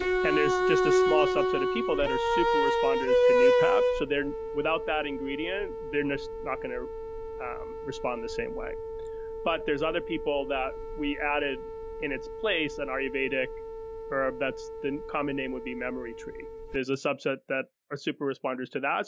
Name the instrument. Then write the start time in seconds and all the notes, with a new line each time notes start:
violin
0.00 F#4
2.04 A#4
3.06 B4
4.05 A4